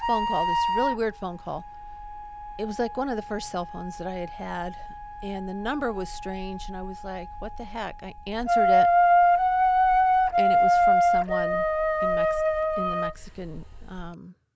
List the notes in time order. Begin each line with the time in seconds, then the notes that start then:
0.00 A#5
0.94 G#5
8.45 F5
9.36 F#5
10.31 F5
11.27 D#5